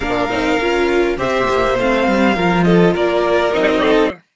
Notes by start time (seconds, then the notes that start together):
0.00 A#3 D4 A#4 F5
0.29 C4 D#4
0.60 C#4 F4
1.17 C4 G4 C5 E5
1.49 A#3
1.78 A3 C4 F5
2.07 G3
2.34 F3 F4 A#4
2.63 A4 D#5
2.94 A#3 A#4 D5
3.53 C4 D#4 D#5
3.81 A4